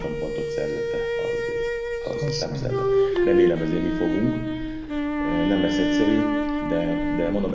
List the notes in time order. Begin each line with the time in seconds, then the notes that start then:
0.00 A#4
2.69 G4
3.13 F4
3.54 D#4
4.87 D4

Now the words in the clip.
tudom, pontot szerzette, nem szerzett. Remélem ezért mi fogunk. Nem lesz egyszerű, de, de mondom,